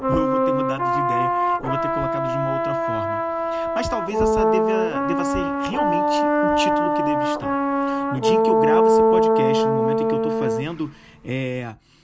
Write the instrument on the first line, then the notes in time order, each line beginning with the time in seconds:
trombone
0.00 C4
0.78 F4
1.66 E4
4.10 A3
4.90 C#4
5.75 D4
7.40 C#4
8.19 A3